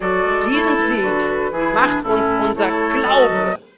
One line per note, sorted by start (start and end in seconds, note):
0.00 0.25 F#3
0.00 0.50 F#4
0.00 1.51 A4
0.00 0.50 D5
0.25 0.51 G#3
0.51 1.01 A3
0.51 0.99 E4
0.51 0.76 C#5
0.80 2.03 B4
0.99 1.51 D3
0.99 1.50 F#4
1.51 2.02 E3
1.51 1.78 E4
1.51 2.03 G#4
1.78 2.03 D4
2.03 2.54 A2
2.03 2.54 C#4
2.03 2.53 E4
2.03 2.54 A4
2.54 3.04 A3
2.54 3.05 E4
2.54 3.56 A4
2.54 3.05 C#5
3.04 3.30 G#3
3.04 3.56 F#4
3.04 3.55 D#5
3.32 3.56 F#3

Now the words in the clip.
Diesen Sieg macht uns unser Glaube